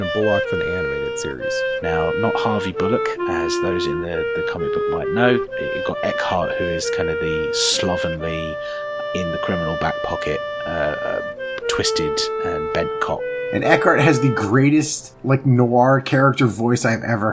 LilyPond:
\new Staff \with { instrumentName = "clarinet" } { \time 4/4 \tempo 4 = 132 d''8 c''8 ais'2 c''4 | ais'2 a'4 f'4~ | f'4 ais'4 gis'4 g'4 | c''4 d''4 c''4 ais'4~ |
ais'4 c''4 d''2~ | d''1~ | d''4 c''8 ais'8 a'2~ | a'4 b'4 a'2 | }